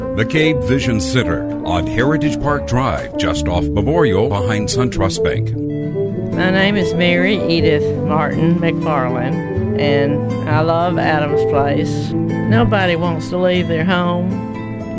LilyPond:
\new Staff \with { instrumentName = "tuba" } { \time 4/4 \tempo 4 = 149 c'4 b4 c'4 d'4 | dis'4 d'4 cis'4.~ cis'16 d'16~ | d'8. d4 a4 b4 g16~ | g16 e8 a8 a,8 d4 g8 fis8 e16~ |
e8. a8 b8 c'8 b8 a4 b16~ | b8. e2~ e8. fis8 | gis8 a8 b4 b,4 e4 | a4 d4 e4 a,4 | }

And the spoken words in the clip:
McCabe Vision Center on Heritage Park Drive, just off Memorial behind SunTrust Bank. My name is Mary Edith Martin McFarland, and I love Adams Place. Nobody wants to leave their home.